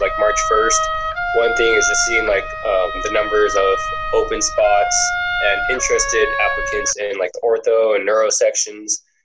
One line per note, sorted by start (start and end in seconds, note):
0.00 1.14 D#5
1.14 2.30 F5
2.32 4.63 D#5
4.63 5.77 F5
5.77 6.92 C#5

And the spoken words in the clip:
like March 1st. One thing is just seeing like um, the numbers of open spots and interested applicants in like the ortho and neuro sections.